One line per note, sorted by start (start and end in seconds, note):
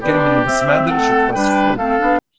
0.00 0.44 B3
0.00 0.46 D4
0.00 0.88 G4
0.00 0.45 D5
0.44 0.88 C4
0.44 1.33 C4
0.44 0.88 E5
0.88 1.34 A3
0.88 1.33 A4
0.88 1.31 F#5
1.31 1.77 G3
1.31 1.77 D4
1.31 1.78 B4
1.31 1.75 G5
1.76 1.99 A3
1.76 1.98 C4
1.76 2.19 A4
1.76 2.19 F5
1.98 2.19 B3
1.98 2.19 D4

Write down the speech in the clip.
came in the Bismadrish, it was full.